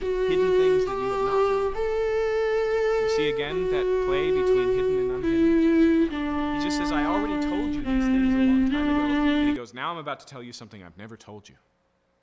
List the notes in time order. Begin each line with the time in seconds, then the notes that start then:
0.01 F#4
0.86 G4
1.74 A4
3.49 F#4
5.22 E4
6.09 D4
7.84 C4
8.70 D4